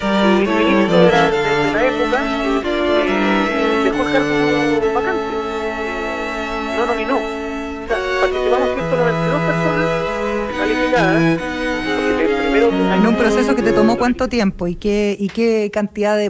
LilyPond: <<
  \new Staff \with { instrumentName = "violin" } { \time 4/4 \tempo 4 = 137 d''4 cis''4 d''8 e''8 f''4 | e''2 d''4 e''4~ | e''4 fis''2 e''4~ | e''1~ |
e''2 fis''4 dis''4 | e''1 | fis''4 gis''4 fis''2 | f''4 dis''2 cis''4 | }
  \new Staff \with { instrumentName = "violin" } { \time 4/4 ais'4 a'2.~ | a'4. g'8 f'4 ais'4 | a'1~ | a'1~ |
a'2 cis''4 b'4~ | b'1~ | b'2~ b'8. a'16 gis'4~ | gis'4 ais'4 gis'2 | }
  \new Staff \with { instrumentName = "viola" } { \time 4/4 g'8 f'8 e'4 f'8 cis'8 d'4~ | d'4 cis'4 d'2 | cis'4 d'2 cis'4~ | cis'1~ |
cis'2 fis'2 | gis'1 | dis'4 e'4 dis'2~ | dis'8 cis'4 c'16 ais16 c'4 f'4 | }
  \new Staff \with { instrumentName = "cello" } { \time 4/4 g4 a8 g8 f8 e8 d4 | a2 ais8 a8 g4 | a4 d2 a4~ | a1~ |
a2 ais4 b4 | e2. gis4 | b4 e4 b4 c'4 | cis'4 fis4 gis4 cis4 | }
>>